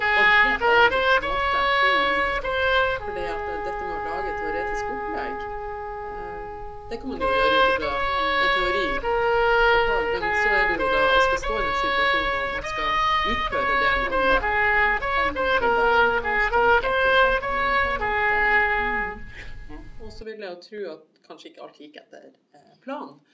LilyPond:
\new Staff \with { instrumentName = "oboe" } { \time 4/4 \tempo 4 = 100 gis'4 ais'8 c''8 cis''2 | c''4 gis'2.~ | gis'1 | c''4 cis''2 ais'4~ |
ais'4 gis'4 c''4 cis''4~ | cis''4 dis''4. cis''4 c''8 | gis'4 cis''8 c''8 ais'4 gis'8 ais'8 | c''4 cis''4 gis'2 | }